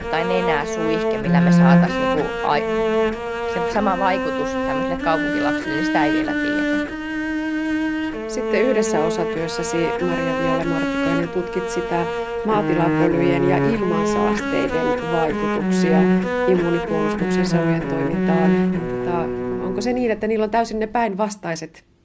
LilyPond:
\new Staff \with { instrumentName = "cello" } { \time 4/4 \tempo 4 = 96 ais4 a4 f4 c'8 ais8 | a4 ais4 c'2 | d'4 dis'4 d'4 dis'4~ | dis'4 a2 ais4 |
c'4 cis'4 ais2 | dis4 cis4 gis4 cis'8 b8 | ais8 gis8 fis4 b8 ais8 gis8 fis8 | e8 cis8 fis4 b,2 | }